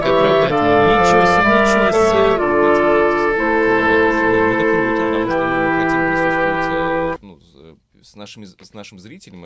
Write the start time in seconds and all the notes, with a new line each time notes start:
0.00 E3 G4 C#5 E5
0.48 D3 A4 D5 F5
0.97 F3
1.42 G3 A#4 E5
1.90 A3 A4 C#5
2.14 G4
2.36 D3 F4 A4 D5
3.36 A3 E4 C5
5.25 E3 G4 B4